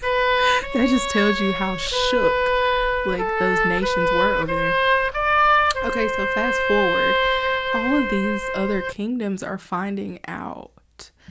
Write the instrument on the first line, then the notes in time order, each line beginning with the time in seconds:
oboe
0.02 B4
0.62 C#5
1.91 B4
3.18 A4
3.81 B4
4.47 C5
5.13 D5
5.74 C5